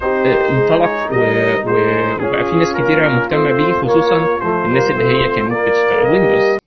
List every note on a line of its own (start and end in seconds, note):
0.00 0.29 C4
0.00 2.21 D#4
0.00 0.54 G4
0.00 0.81 C5
0.29 0.53 A#3
0.53 1.08 G#3
0.53 1.08 G#4
0.81 1.09 C#5
1.08 1.63 G3
1.08 1.64 A#4
1.08 1.66 D#5
1.63 2.18 G#3
1.63 2.21 G#4
1.63 2.18 C5
2.18 2.75 C#4
2.18 3.30 C#4
2.18 6.05 F4
2.18 2.74 G#4
2.74 3.30 A#3
2.74 3.29 A#4
3.30 3.83 A3
3.30 3.85 C4
3.30 3.85 C5
3.83 4.38 A#3
3.83 4.40 A#3
3.83 4.40 C#5
4.40 4.69 F3
4.40 4.70 A3
4.40 5.50 C5
4.69 4.95 G3
4.69 4.94 A#3
4.94 5.49 A3
4.94 5.49 C4
5.49 5.90 A#3
5.49 6.59 A#3
5.49 6.04 D5
5.92 6.06 A3
6.04 6.59 G3
6.04 6.59 G4
6.04 6.59 D#5